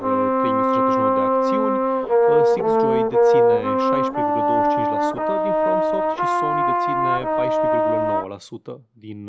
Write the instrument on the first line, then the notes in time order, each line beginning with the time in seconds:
trombone
0.00 C4
2.07 A#3
2.60 A3
3.11 A#3
3.61 C4
4.12 D4
5.17 D#4
6.17 F4
7.21 D#4